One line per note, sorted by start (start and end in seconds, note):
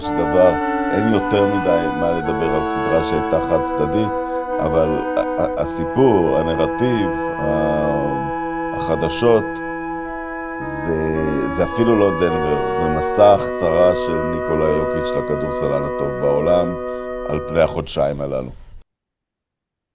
0.00 0.56 D4
0.00 2.22 D4
0.00 1.12 A4
0.00 5.57 F#5
0.57 1.12 C#4
1.12 2.21 B3
1.12 2.23 B4
2.21 3.32 A3
2.21 4.44 E4
2.21 3.34 C#5
3.34 5.57 B3
3.34 11.12 B4
4.46 5.57 D#4
5.58 10.03 E3
5.58 12.24 E4
5.58 12.25 G#5
10.03 10.59 E4
10.59 11.11 D#4
11.11 11.67 C#4
11.11 13.33 C#5
11.69 12.24 B3
12.25 13.37 A#3
12.25 17.82 F#4
12.25 13.34 F#5
13.33 17.81 B3
13.33 17.78 B4
13.33 17.79 D#5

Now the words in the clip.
של דבר אין יותר מדי מה לדבר על סדרה שהייתה חד צדדית, אבל הסיפור, הנרטיב, החדשות, זה, זה אפילו לא דנבר, זה מסע הכתרה של ניקולה יוקיץ' לכדורסלן הטוב בעולם על פני החודשיים הללו.